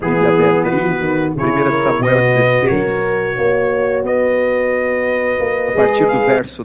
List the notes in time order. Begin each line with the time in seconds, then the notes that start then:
0.01 E3 B3 G#4
0.63 F#4 B4
0.99 D#3
1.36 C#3 E4 G#4 C#5
1.69 A#4
1.99 B2 F#4 D#5
2.06 B4
2.67 F#3 A#4 C#5
3.37 A#3 C#5
4.03 B3 B4 D#5
5.39 A#3
5.73 G#3 G#4
6.08 F5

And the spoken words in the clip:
Bíblia aberta aí? 1 Samuel 16, a partir do verso